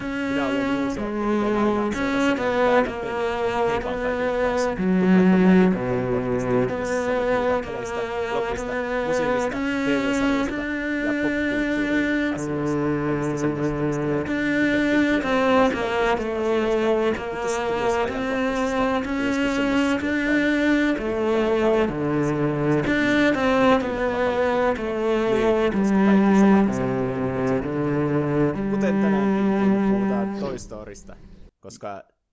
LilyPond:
\new Staff \with { instrumentName = "cello" } { \time 4/4 \tempo 4 = 63 cis'4 gis4 cis'8 b8 ais4 | b4 fis4 b,4 b4 | ais4 b4 cis'4 d'4~ | d'4 d2 d'4 |
c'8 ais8 a4 ais4 c'4 | cis'4 d'4 a4 d4 | d'8 c'8 b4 a4 g4 | c4 d4 g2 | }